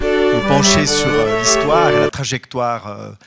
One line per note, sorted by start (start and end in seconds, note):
0.00 0.40 D4
0.00 0.42 F#4
0.00 0.43 A4
0.00 0.62 D5
0.40 0.83 G3
0.40 0.84 G4
0.40 0.64 B4
0.62 0.85 C#5
0.62 0.83 E5
0.83 1.25 D3
0.83 1.45 A4
0.83 1.27 D5
0.83 1.25 F#5
1.25 1.70 A3
1.25 1.69 C#5
1.25 1.67 E5
1.45 1.66 G4
1.68 2.09 D3
1.68 2.09 F#4
1.68 2.09 A4
1.68 2.09 D5